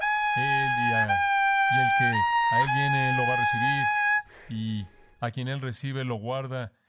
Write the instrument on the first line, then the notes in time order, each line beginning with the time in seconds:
trumpet
0.00 G#5
1.07 G5
2.12 A#5
2.66 G#5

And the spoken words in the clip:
Él y, a, y el que a Él viene, Él lo va a recibir y a quien Él recibe lo guarda